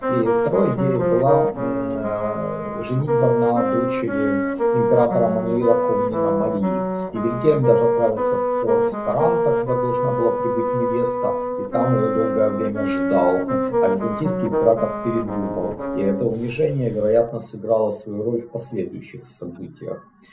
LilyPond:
\new Staff \with { instrumentName = "bassoon" } { \time 4/4 \tempo 4 = 118 c'8 ais8 gis8 fis8 f8 dis8 cis4 | gis2 ais4 c'4 | cis'4 ais4 fis4 b4 | e4 fis4 gis4 ais4 |
b4 ais8 gis8 ais4 b4~ | b2. c'4~ | c'4 cis'4. c'8 ais8 gis8 | fis8 dis8 gis4 gis,4 cis4 | }